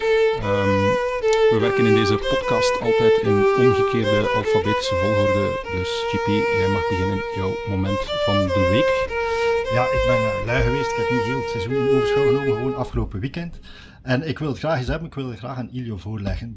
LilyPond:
\new Staff \with { instrumentName = "violin" } { \time 4/4 \tempo 4 = 149 a'4 b'2 a'4 | g'4. c''8 b'4 a'4 | g'2 c''8 b'8 a'8 b'8 | c''2 ais'2~ |
ais'2.~ ais'8 c''8 | d''4 c''4. ais'4. | c''2 ais'2~ | ais'4 gis'2. | }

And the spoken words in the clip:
Um, we werken in deze podcast altijd in omgekeerde alfabetische volgorde. Dus GP, jij mag beginnen, jouw moment van de week. Ja, ik ben uh, lui geweest. Ik heb niet heel het seizoen in overschouw genomen, gewoon afgelopen weekend. En ik wil het graag eens hebben, ik wil het graag aan Ilio voorleggen.